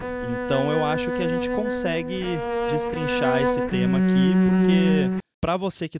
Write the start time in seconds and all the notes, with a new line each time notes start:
0.00 B3
2.23 A#3
2.94 B3
3.70 F#3